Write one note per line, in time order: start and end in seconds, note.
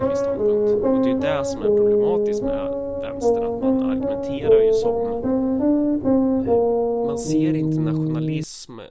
0.00 0.37 C#4
0.37 0.78 G#3
0.82 1.19 C4
1.19 1.60 C#4
1.61 2.41 G#3
2.41 3.21 C#4
3.21 3.61 A#3
3.61 4.00 C4
4.00 4.40 C#4
4.44 4.82 A3
4.82 5.22 A#3
5.23 5.59 C4
5.59 5.99 D4
6.04 6.44 C4
6.46 7.25 A#3
7.25 8.44 D#3